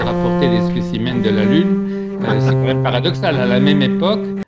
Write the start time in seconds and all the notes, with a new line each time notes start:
0.00 F3
1.12 G3
2.23 C3
3.34 G3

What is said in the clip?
rapporter des spécimens de la Lune, euh, c'est quand même paradoxal. À la même époque,